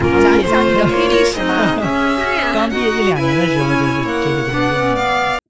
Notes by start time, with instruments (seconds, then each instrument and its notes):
0.00 double bass A#3, clarinet C#4, viola F4, violin A#4
0.41 double bass A3, clarinet F4, violin C5, viola C5
0.88 double bass A#3, violin C#5
1.12 viola A#4
1.31 double bass C4, clarinet D#4, viola G#4, violin D#5
1.81 double bass C#4, clarinet C#4, violin E5
2.69 double bass D#4, clarinet F#4, viola F#4, violin F#5
3.14 double bass E4, clarinet E4, viola B4, violin G#5
3.59 double bass C#4, viola C#5
4.05 double bass A#3, violin F#5
4.49 double bass B3, clarinet D4, viola D5
4.76 clarinet C#4
4.95 clarinet B3, violin F5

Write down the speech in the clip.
刚讲一讲你的黑历史嘛。对呀，刚毕业一两年的时候就是就是这么用的嘛。